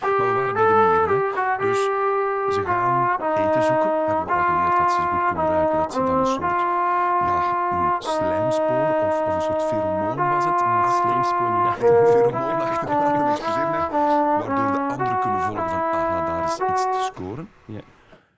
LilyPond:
\new Staff \with { instrumentName = "trombone" } { \time 4/4 \tempo 4 = 112 g'4 a'4 g'8 fis'8 g'4~ | g'4 f'4 dis'2 | f'2 dis'4 c'4 | f'2. dis'4~ |
dis'2. f'4~ | f'2 ais4 e'4 | d'4 e'4 d'4 cis'4 | fis'4 e'2 fis'4 | }